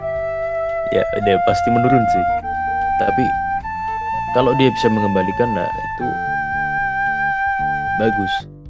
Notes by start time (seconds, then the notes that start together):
0.00 E5
1.21 F5
2.41 G5
3.62 A5
5.99 G5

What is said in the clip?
ya dia pasti menurun sih tapi kalau dia bisa mengembalikan nah itu bagus